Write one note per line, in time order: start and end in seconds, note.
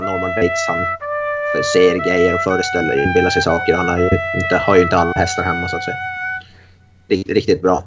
0.00 0.99 E5
1.00 1.97 D5
1.97 2.47 E5
2.49 2.96 F#5
2.96 3.46 G5
3.47 3.96 F#5
3.96 4.95 E5
4.96 6.45 F#5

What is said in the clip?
Norman Bates han ser grejer och föreställer, inbillar sig saker. Han har ju inte, har ju inte alla hästar hemma så att säga. Riktigt, riktigt bra.